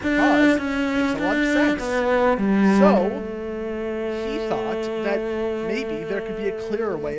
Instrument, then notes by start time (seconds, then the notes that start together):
cello
0.02 D4
0.58 C#4
1.18 D4
1.78 B3
2.37 G3
2.98 A3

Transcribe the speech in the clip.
the cause, makes a lot of sense. So, he thought that maybe there could be a clearer way